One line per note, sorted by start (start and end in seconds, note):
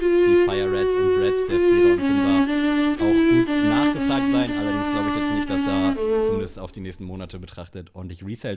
0.00 0.49 F4
0.49 1.48 F#4
1.50 1.98 F4
1.98 2.46 C#4
2.46 2.96 D4
2.99 3.46 E4
3.46 3.95 D4
3.95 4.44 C#4
4.47 5.47 D4
5.47 5.95 C#4
5.95 6.45 A3